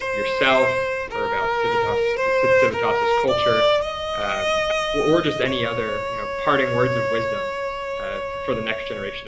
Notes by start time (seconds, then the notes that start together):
0.00 C5
1.10 A#4
2.16 C5
2.72 A#4
3.27 D5
3.81 D#5
5.46 C#5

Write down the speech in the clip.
yourself or about Civitas Civitas's culture, um, or, or, just any other, you know, parting words of wisdom uh, for the next generation